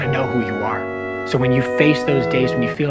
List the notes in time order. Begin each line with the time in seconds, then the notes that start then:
0.00 A#3 C#4 F#4 F#5
0.70 E5
1.36 B3 D#5
2.06 E3 G#4 E5
2.42 D#5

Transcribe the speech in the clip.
to know who you are. So when you face those days when you feel